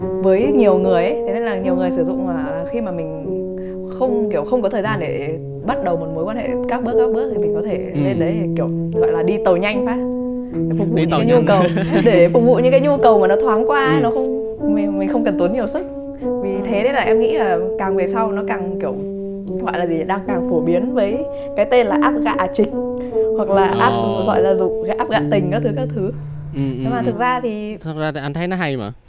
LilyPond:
\new Staff \with { instrumentName = "tuba" } { \time 4/4 \tempo 4 = 74 fis8 gis8 ais4 c'4 cis'4 | fis4 gis4 cis4 cis'4 | b8 a8 gis8 fis8 e4 a4 | b4 e2. |
a2 d'4 cis'4 | b4 a4 g2 | fis4 b4 cis'4 d'8 cis'8 | b8 a8 g4 a4 d4 | }